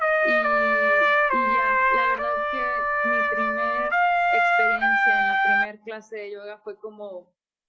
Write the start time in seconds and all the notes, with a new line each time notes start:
0.00 D#5
0.43 D5
1.29 C5
2.18 D5
3.91 F5
4.80 G5